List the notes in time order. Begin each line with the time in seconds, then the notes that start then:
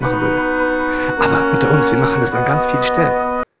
0.00 B3 D#4 F#4 B4
1.16 A#3 C#4 C#5
2.28 B3 D#5